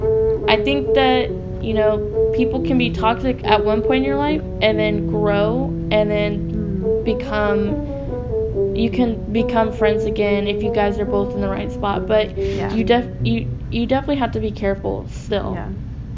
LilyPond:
\new Staff \with { instrumentName = "tuba" } { \time 4/4 \tempo 4 = 141 a4 gis4 a4 fis4 | gis4 a4 e4 fis4 | gis4 a8 gis8 fis4 e4~ | e1 |
a8 b8 cis'8 a8 d'8 cis'8 b8 a8 | g4 fis4 b4 a4 | gis4 ais4 b2 | fis4 g4 fis4 b,4 | }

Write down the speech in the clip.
I think that you know people can be toxic at one point in your life and then grow and then Mm. become you can become friends again if you guys are both in the right spot but Yeah. you def you you definitely have to be careful still Yeah.